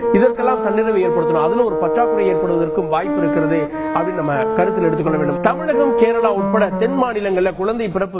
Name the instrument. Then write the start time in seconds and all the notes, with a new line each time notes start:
bassoon
0.00 A#3
0.36 A3
1.00 A#3
1.67 D#3
3.03 D4
3.70 D#4
4.33 A3
5.04 F3
5.70 A#3
6.34 G3
6.69 F#3